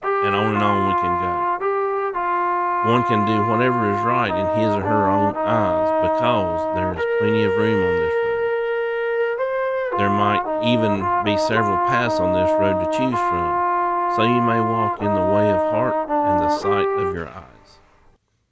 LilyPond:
\new Staff \with { instrumentName = "trombone" } { \time 4/4 \tempo 4 = 112 g'4 f'2 g'4 | f'1 | dis'4 d'4 dis'2~ | dis'4 ais'2.~ |
ais'4. c''4 f'4 dis'8~ | dis'8 f'8 dis'8 f'4 dis'4.~ | dis'8 f'2.~ f'8 | dis'2 d'4 g'4 | }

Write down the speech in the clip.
and on and on we can go. One can do whatever is right in his or her own eyes because there is plenty of room on this road. There might even be several paths on this road to choose from, so you may walk in the way of heart and the sight of your eyes.